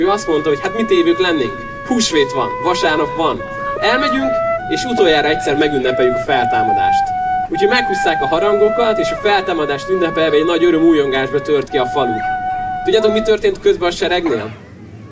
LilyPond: \new Staff \with { instrumentName = "flute" } { \time 4/4 \tempo 4 = 144 cis''1~ | cis''4 b'2. | cis''4 dis''4 e''4 fis''4~ | fis''2 e''4 fis''4 |
g''4 fis''4 g''2 | e''2 cis''2~ | cis''1 | fis''2. e''4 | }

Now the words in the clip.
Ő azt mondta, hogy hát mit évők lennénk. Húsvét van, vasárnap van. Elmegyünk, és utoljára egyszer megünnepeljük a feltámadást. Úgyhogy meghúzták a harangokat, és a feltámadást ünnepelve egy nagy öröm újongásba tört ki a falu. Tudjátok, mi történt közben a seregnél?